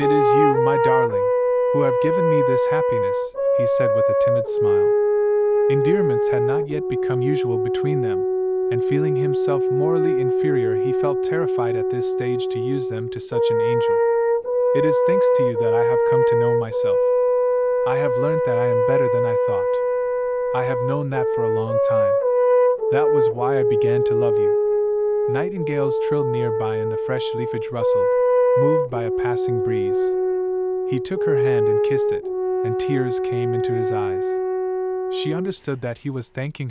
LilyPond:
\new Staff \with { instrumentName = "horn" } { \time 4/4 \tempo 4 = 54 gis'8 ais'8 b'2 cis''4 | gis'2 fis'2~ | fis'1 | ais'4 b'4 ais'4 b'4~ |
b'2. a'8 cis''8 | b'8 a'8 gis'2 a'4~ | a'4 b'4 fis'2 | gis'4 fis'2. | }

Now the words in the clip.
it is you, my darling, who have given me this happiness, he said with a timid smile. Endearments had not yet become usual between them, and feeling himself morally inferior, he felt terrified at this stage to use them to such an angel. It is thanks to you that I have come to know myself. I have learnt that I am better than I thought. I have known that for a long time. That was why I began to love you. Nightingales trilled near by and the fresh leafage rustled, moved by a passing breeze. He took her hand and kissed it, and tears came into his eyes. She understood that he was thanking